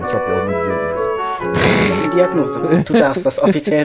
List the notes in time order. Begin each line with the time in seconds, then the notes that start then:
0.00 B3 F#4 B4 D5
0.25 A3
0.45 G#3 E4 E5
0.69 D5
0.94 A3 C#5
1.16 F#4 A4
1.39 F3 C#4 G#4 B4
1.87 F#3 A4
2.10 F#4
2.33 C#3 G#4
2.56 F4